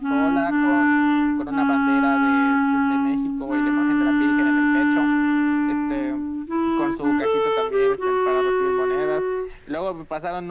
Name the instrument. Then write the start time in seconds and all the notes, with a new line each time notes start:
clarinet
0.00 C#4
0.46 D4
1.46 C#4
3.46 D4
6.47 E4
7.00 D4
7.21 A4
7.70 G4
7.97 F#4